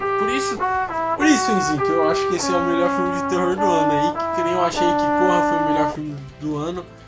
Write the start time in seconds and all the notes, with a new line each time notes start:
0.00 G4
0.59 F#4
0.89 E4
1.19 F#4
1.77 G4
2.41 C#4
3.56 D4
4.14 E4
4.75 D4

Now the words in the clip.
por isso. Por isso, Enzinho, que eu acho que esse é o melhor filme de terror do ano aí. Que, nem eu achei que Corra foi o melhor filme do ano.